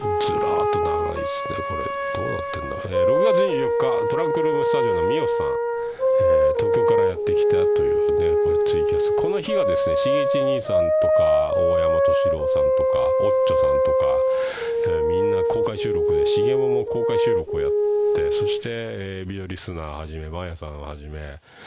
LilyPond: \new Staff \with { instrumentName = "horn" } { \time 4/4 \tempo 4 = 103 gis'2 cis''2~ | cis''4 c''4 ais'2~ | ais'2~ ais'16 c''4 ais'8.~ | ais'16 gis'2.~ gis'8.~ |
gis'16 cis''2 dis''4. cis''16~ | cis''4~ cis''16 c''2~ c''8.~ | c''4 ais'2 gis'4~ | gis'4 ais'4 gis'2 | }